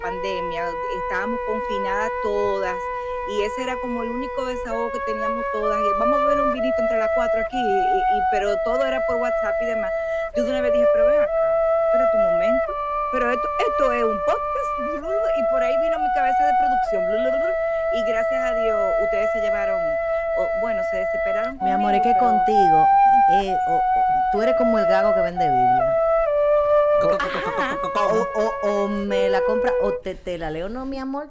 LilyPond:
\new Staff \with { instrumentName = "flute" } { \time 4/4 \tempo 4 = 64 b'1~ | b'4 cis''4 d''4 e''4 | fis''4 e''2 d''4 | e''4. d''2~ d''8 |
e''4 fis''4 e''2~ | e''2. fis''4 | g''4 fis''4 e''4 fis''8 e''8 | d''4 cis''2 b'4 | }